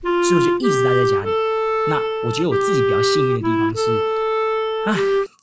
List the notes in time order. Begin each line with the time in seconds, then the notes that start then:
0.03 F4
0.60 G4
1.22 A4
2.49 G4
3.40 E4
3.74 A4
4.95 G4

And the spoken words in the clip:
所以我就一直待在家里。那我觉得我自己比较幸运的地方是，唉，